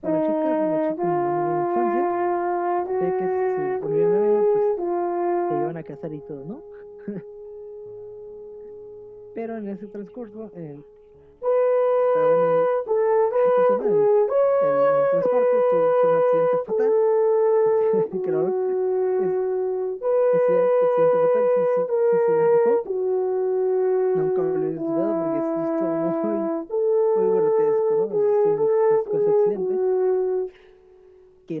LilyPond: \new Staff \with { instrumentName = "horn" } { \time 4/4 \tempo 4 = 63 dis'4 f'2 fis'4 | gis'4 f'4 gis'2~ | gis'1 | b'4. a'8 b'8 gis'8 cis''4 |
b'4. a'4. fis'4~ | fis'4 b'2 ais'4 | fis'2 e'2 | a'4. gis'8 a'8 gis'8 fis'4 | }